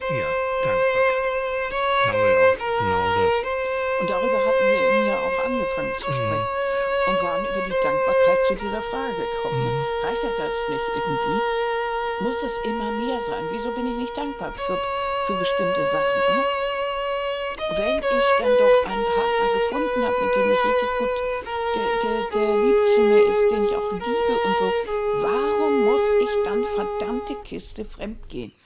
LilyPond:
\new Staff \with { instrumentName = "violin" } { \time 4/4 \tempo 4 = 70 c''2 cis''8 c''8 ais'4 | c''2. cis''4~ | cis''4 c''4 ais'2~ | ais'1~ |
ais'4 cis''2.~ | cis''8 dis''8 cis''8 b'8 ais'4 b'4~ | b'4 ais'4 gis'2 | ais'4 gis'2. | }